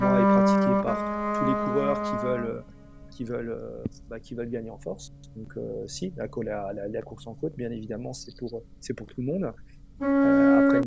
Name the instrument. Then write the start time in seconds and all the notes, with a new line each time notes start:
bassoon
0.00 G3
0.86 G#3
2.48 C#3
10.00 C#4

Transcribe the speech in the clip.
moi, est pratiqué par tous les coureurs qui veulent qui veulent, euh, bah, qui veulent gagner en force. Donc euh, si, la, course en côte, bien évidemment, c'est pour, c'est pour tout le monde. Euh, après, de